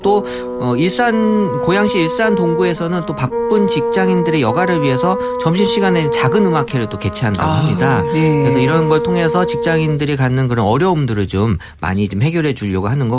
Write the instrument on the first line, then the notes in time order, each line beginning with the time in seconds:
bassoon
0.00 B2
1.09 B3
2.21 A#3
2.73 G#3
3.29 A#3
4.43 B3
5.56 A#3
6.67 G#3
7.76 A#3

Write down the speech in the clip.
또 어, 일산 고양시 일산 동구에서는 또 바쁜 직장인들의 여가를 위해서 점심 시간에 작은 음악회를 또 개최한다고 아, 합니다. 예. 그래서 이런 걸 통해서 직장인들이 갖는 그런 어려움들을 좀 많이 좀 해결해 주려고 하는 것